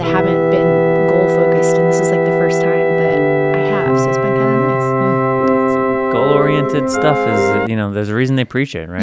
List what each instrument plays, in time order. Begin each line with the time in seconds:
0.00 tuba E3, trombone B3, horn G4, trumpet E5
3.09 tuba D3
3.84 tuba C3, trombone C4
5.41 tuba C4
6.16 tuba G#3
6.75 tuba C4
6.92 tuba G#3, horn G#4, trumpet F5
7.29 tuba G3, horn A#4